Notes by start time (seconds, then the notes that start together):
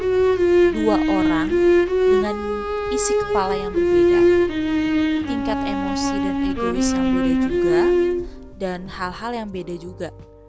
0.00 F#4
0.37 F4
0.73 D#4
1.49 F4
1.87 F#4
2.25 G#4
3.74 F4
4.49 D#4
5.24 C#4
6.56 A#3
6.74 C4
7.49 F4